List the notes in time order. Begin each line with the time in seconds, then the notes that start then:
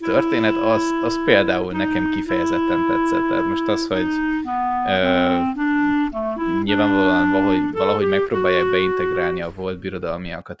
0.00 E4
1.71 D#4
2.26 E4
3.90 D#4
4.44 B3
5.01 C4
5.55 D4
6.12 A3
6.37 E4
6.66 D4
7.73 A4
8.00 G4
8.31 F#4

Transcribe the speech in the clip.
történet, az, az például nekem kifejezetten tetszett. Tehát most az, hogy ö, nyilvánvalóan valahogy, valahogy megpróbálják beintegrálni a volt birodalmiakat